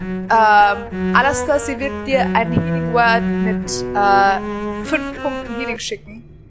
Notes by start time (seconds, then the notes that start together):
0.00 F#3
0.29 G#3
0.61 A#3
0.91 F#3
1.20 B3
1.48 A#3
1.80 G#3
2.12 F#3
2.42 E3
3.03 F#3
3.64 B2
4.24 G#3
4.84 C#4
5.16 C4
5.45 A#3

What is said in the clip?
ähm, Alastair, sie wird dir ein Healing Word mit äh, fünf Punkten Healing schicken.